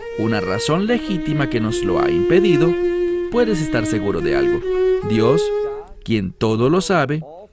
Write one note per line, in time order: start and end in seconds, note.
0.00 0.83 A#4
0.88 1.68 D#4
1.68 3.32 F4
3.32 4.16 D#4
4.19 4.61 F4
4.61 5.01 F#4
5.01 5.84 G#4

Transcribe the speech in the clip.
una razón legítima que nos lo ha impedido, puedes estar seguro de algo. Dios quien todo lo sabe,